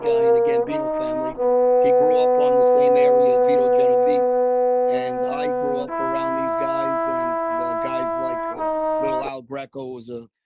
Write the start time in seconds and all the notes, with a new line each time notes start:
0.00 A#3
0.67 D#4
1.34 B3
5.87 E4
8.56 D#4